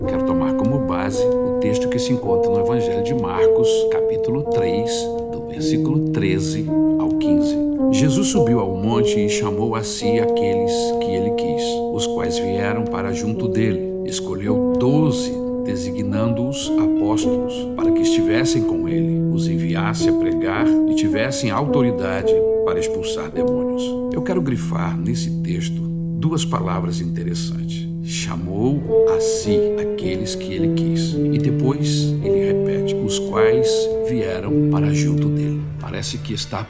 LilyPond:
\new Staff \with { instrumentName = "tuba" } { \time 4/4 \tempo 4 = 54 c'4 b4 ais4 a4 | ais4 dis4 dis'8 d'8 c'8 ais8 | gis4 ais2. | fis4 b4. cis'8 dis'8 b8 |
e'4 e4 e'8 dis'8 cis'8 b8 | a4 b4 e2~ | e2 a8 gis8 fis8 e8 | d4 g4 a4 d4 | }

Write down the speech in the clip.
Quero tomar como base o texto que se encontra no Evangelho de Marcos, capítulo 3, do versículo 13 ao 15. Jesus subiu ao monte e chamou a si aqueles que ele quis, os quais vieram para junto dele. Escolheu doze designando-os apóstolos, para que estivessem com ele, os enviasse a pregar e tivessem autoridade para expulsar demônios. Eu quero grifar nesse texto duas palavras interessantes. Chamou a si aqueles que ele quis. E depois ele repete: os quais vieram para junto dele. Parece que estar